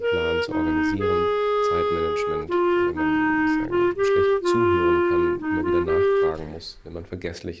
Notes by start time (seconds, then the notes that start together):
0.00 A#4
0.48 D#4
0.97 G#4
2.48 F4
2.93 D#4
3.68 F4
3.95 G4
4.41 F4
5.38 D#4
5.62 F4
5.85 G4